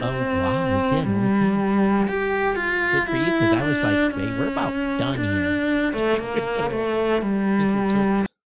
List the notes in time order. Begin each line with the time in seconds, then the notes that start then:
0.00 C4
1.04 G3
2.08 G4
2.55 F4
3.07 E4
3.60 D4
4.11 C#4
5.16 D4
5.93 A3
6.18 A#3
6.71 A3
7.22 G3